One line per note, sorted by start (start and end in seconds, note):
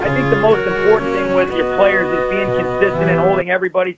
0.00 0.49 C#3
0.00 0.49 F4
0.00 0.50 G#4
0.00 1.48 C#5
0.49 0.74 F#3
0.49 0.98 F#4
0.49 0.99 A#4
0.74 0.98 G#3
0.98 1.23 A#3
0.98 1.46 C#4
0.98 2.95 F#4
1.26 1.49 F#3
1.48 2.45 B3
1.48 3.42 B3
1.48 2.93 D#5
2.45 2.93 B2
2.93 3.42 E3
2.93 3.42 G4
2.93 3.42 E5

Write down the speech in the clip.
I think the most important thing with your players is being consistent and holding everybody